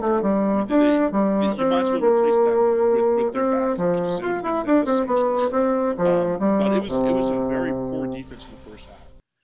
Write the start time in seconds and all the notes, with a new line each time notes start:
0.00 A3
0.21 G3
0.69 D4
1.11 G3
1.56 C4
2.00 A#3
3.33 C4
3.77 F3
4.21 F4
4.43 E4
4.66 D4
4.85 C4
5.06 B3
5.51 C4
5.97 F3
6.39 G3
6.88 C3